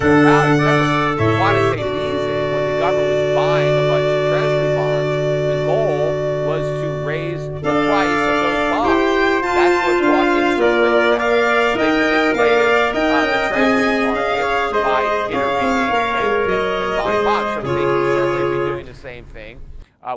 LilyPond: <<
  \new Staff \with { instrumentName = "violin" } { \time 4/4 \tempo 4 = 102 fis''2 e''4 d''4~ | d''1~ | d''1~ | d''4 f''2 g''4 |
a''4 f''4 d''4 f''4 | g''4 f''4 g''4 gis''4 | f''4 dis''4 f''2 | dis''2 cis''2 | }
  \new Staff \with { instrumentName = "trumpet" } { \time 4/4 a'4 d''4 cis''4 a'4~ | a'1~ | a'1~ | a'4 d''2 c''4~ |
c''2 ais'4 d''4 | dis''4 d''4 dis''2~ | dis''8 cis''8 c''4 cis''2~ | cis''4 c''4 gis'2 | }
  \new Staff \with { instrumentName = "clarinet" } { \time 4/4 d'4 a'4. g'8 fis'4~ | fis'1~ | fis'1~ | fis'4 a'2 g'4 |
f'2. ais'4~ | ais'2. gis'4~ | gis'2. ais'4~ | ais'4 gis'4 f'2 | }
  \new Staff \with { instrumentName = "tuba" } { \time 4/4 d2 a,4 d4~ | d1~ | d1~ | d4 d'2 e'4 |
f'4 d'4 ais2 | dis'4 ais4 dis'8 cis'8 c'4 | cis'4 gis4 cis'8 c'8 ais8 gis8 | fis4 gis4 cis2 | }
>>